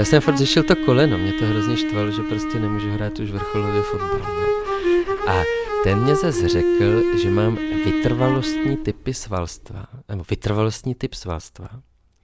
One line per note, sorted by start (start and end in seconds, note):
0.00 0.21 D#4
0.23 0.42 C#4
0.42 3.36 D#4
3.36 3.99 G#4
3.99 4.20 G4
4.23 4.65 G#4
4.65 4.83 G4
4.83 5.04 F4
5.07 5.17 G4
5.19 5.29 G#4
5.29 5.67 A#4
5.67 5.88 G#4
5.89 6.31 G4
6.33 7.54 F4
7.54 8.17 D#4
8.19 8.40 D4
8.40 8.82 D#4